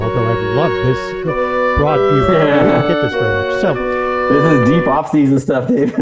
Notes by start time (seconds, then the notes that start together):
0.00 F#3 F#4 A#4 C#5
1.24 B3 B4 D5
1.85 G3 G4 E5
2.19 C#5
2.48 D4 A4 D5 F#5
3.10 A#3 F#4 C#5
3.74 B3 B4 D5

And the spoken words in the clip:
Although I've loved this uh, broad view, we don't get this very much. So, This is deep off-season stuff, Dave.